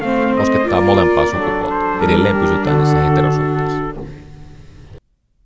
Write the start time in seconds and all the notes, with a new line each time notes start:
0.00 A3 C4 C5 F5
0.36 D#5
0.64 A#3 F4 A#4 D5
1.32 F#3 D4 A4
1.69 C5
1.99 G3 A#4
2.28 G4
2.64 D3 F#4 A4